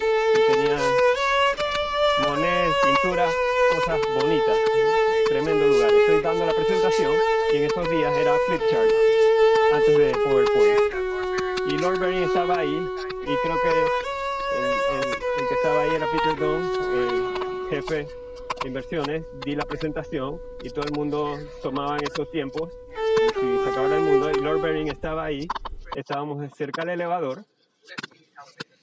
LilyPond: \new Staff \with { instrumentName = "violin" } { \time 4/4 \tempo 4 = 77 a'4 b'8 cis''8 d''4 cis''4 | b'4 a'2 gis'4 | a'2 b'4 a'4~ | a'4 gis'4 fis'2~ |
fis'4 b'4 cis''4. b'8~ | b'8 ais'8 fis'2 b'4~ | b'1~ | b'4. a'8 g'2 | }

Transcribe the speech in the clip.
y tenían monedas, pinturas, cosas bonitas. Tremendo lugar. Estoy dando la presentación y en estos días era Flipchart antes de PowerPoint. Y Lord Baring estaba ahí y creo que el, el, el que estaba ahí era Peter Don, el jefe inversiones, di la presentación y todo el mundo tomaba en esos tiempos como si se acabara el mundo y Lord Bering estaba ahí, estábamos cerca del elevador